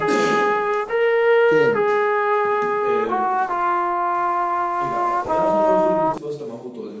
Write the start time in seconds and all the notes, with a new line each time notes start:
0.00 G#4
0.89 A#4
1.74 G#4
3.08 F#4
3.49 F4
5.27 D#4